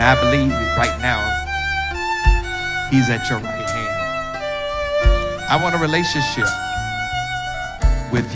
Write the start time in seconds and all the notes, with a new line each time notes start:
0.00 D5
0.49 E5
0.99 F#5
1.46 G5
1.94 A5
2.43 F#5
2.92 G5
3.15 F#5
3.43 E5
4.39 D5
5.37 F#5
5.86 A5
6.35 F#5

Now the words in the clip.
I believe right now, he's at your right hand. I want a relationship with